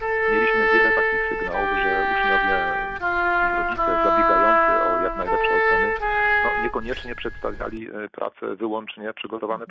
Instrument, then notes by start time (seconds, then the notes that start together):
oboe
0.00 A4
1.52 G4
3.00 F4
3.76 E4
5.25 A4
6.00 G#4